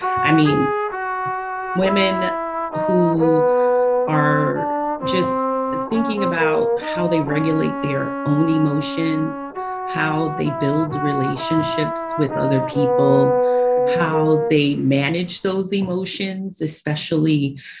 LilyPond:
\new Staff \with { instrumentName = "trombone" } { \time 4/4 \tempo 4 = 132 fis'4 gis'4 fis'2 | e'2 dis'4 b4~ | b4 c'4 d'4 c'4~ | c'4 cis'8 c'8 ais4 dis'4 |
cis'1~ | cis'4 fis'2 e'4 | fis'4 e'2 dis'4 | b2. ais4 | }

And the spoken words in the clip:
I mean women who are just thinking about how they regulate their own emotions, how they build relationships with other people, mm-hmm. how they manage those emotions, especially